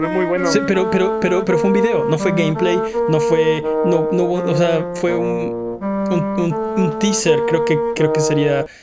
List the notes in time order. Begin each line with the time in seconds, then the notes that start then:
0.01 D#4
0.34 C#4
0.73 A3
1.47 A#3
2.18 G3
2.53 A3
2.92 A#3
3.61 D#3
4.32 F3
5.04 A#2
5.80 G3
6.48 A3
7.25 A#3
7.95 D#3